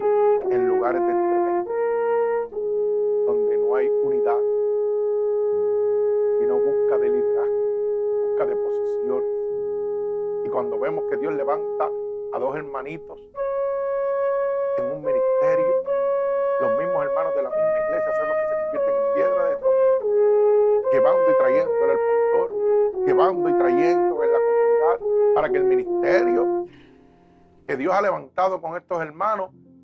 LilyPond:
\new Staff \with { instrumentName = "horn" } { \time 4/4 \tempo 4 = 72 gis'8 fis'8 f'4 ais'4 gis'4~ | gis'1~ | gis'1~ | gis'1 |
cis''2 c''4 cis''4~ | cis''4 dis''4. cis''4 c''8 | gis'4 c''4 ais'4 gis'8 fis'8 | f'4 ais'4 gis'8 fis'8 f'4 | }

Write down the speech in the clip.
en lugares de entretenimiento, donde no hay unidad, sino busca de liderazgo, busca de posiciones, cuando vemos que Dios levanta a dos hermanitos en un ministerio, los mismos hermanos de la misma iglesia son los que se convierten en piedra de tropiezo, llevando y trayéndole al pastor, llevando y trayendo en la comunidad para que el ministerio que Dios ha levantado con estos hermanos